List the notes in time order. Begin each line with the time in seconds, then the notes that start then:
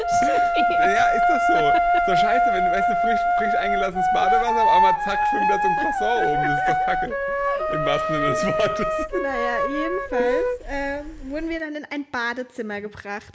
0.00 F5
3.92 F#5
4.45 A5
4.95 G#5
5.94 F#5
7.09 C#5
7.57 D#5
9.10 C#5
10.09 B4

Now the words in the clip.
ja, ist das so. So scheiße, wenn du, weißt du, frisch, frisch eingelassenes Badewasser, aber mal zack, schwimmt da so ein Croissant oben. Das ist doch kacke. Im wahrsten Sinne des Wortes. Naja, jedenfalls ähm, wurden wir dann in ein Badezimmer gebracht.